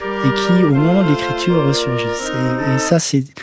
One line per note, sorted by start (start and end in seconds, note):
0.00 0.73 G3
0.00 0.73 G4
0.00 0.73 A#4
0.00 0.70 D5
0.70 1.46 A3
0.70 2.20 F4
0.70 1.80 C5
0.70 1.43 F5
1.48 2.17 A#3
1.48 2.21 D5
1.80 2.53 A#4
2.17 2.90 C4
2.17 2.92 D#4
2.17 2.92 D#5
2.57 2.92 A4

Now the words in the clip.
et qui, au moment de l'écriture, ressurgissent. Et, et ça, c'est,